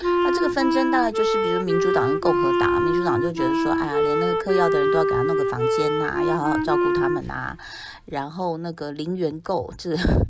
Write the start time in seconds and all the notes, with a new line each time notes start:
0.00 F4
0.55 E4
1.11 A4
1.65 G4
2.21 F4
3.34 E4
3.89 A4
4.44 G4
5.55 A4
6.12 F4
6.39 D#4
6.65 F4